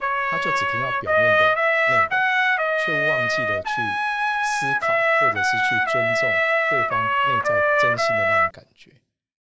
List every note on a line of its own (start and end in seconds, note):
0.00 1.05 C#5
1.06 1.55 D#5
1.55 2.07 E5
2.10 2.58 F#5
2.58 3.62 D#5
3.65 4.81 G#5
4.81 5.33 E5
5.35 5.86 F#5
5.86 6.90 E5
6.90 7.42 C#5
7.43 7.96 D5
7.97 8.49 E5